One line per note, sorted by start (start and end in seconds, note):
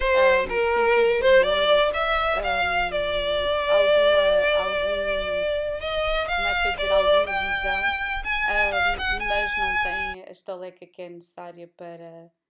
0.00 0.46 C5
0.49 1.21 A#4
1.21 1.43 C5
1.43 1.91 D5
1.93 2.41 E5
2.43 2.91 F5
2.91 5.80 D5
5.80 6.27 D#5
6.27 6.76 F5
6.78 7.26 D5
7.26 8.23 G5
8.24 8.71 G#5
8.71 8.96 F5
8.98 9.19 F#5
9.19 10.14 G#5